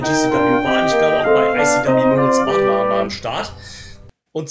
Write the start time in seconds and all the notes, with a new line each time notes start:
0.00 D#4 A#4 G5
0.31 D4 F4
0.64 C4 G4 D#5
0.90 A#3
1.23 A3 C4 F5
1.52 B3 D4 D5
1.85 C4 D#4 C5 D#5
2.16 F4 D5
2.45 G3 G4 B4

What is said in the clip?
GCW war. Und ich glaube auch bei ICW No Holds Barred war er mal am Start. Und